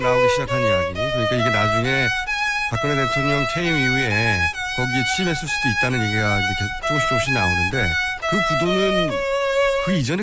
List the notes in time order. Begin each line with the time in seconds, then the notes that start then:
0.00 B4
0.47 C#5
0.95 D#5
1.38 E5
1.84 F#5
2.26 G#5
2.74 E5
3.63 F#5
4.10 G#5
4.53 F#5
5.47 G#5
5.90 F#5
6.82 E5
7.26 G#5
7.73 F#5
8.21 E5
8.65 D#5
9.09 C#5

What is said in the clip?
나오기 시작한 이야기. 그러니까 이게 나중에 박근혜 대통령 퇴임 이후에 거기에 취임했을 수도 있다는 얘기가 이제 조금씩 조금씩 나오는데 그 구도는 그 이전에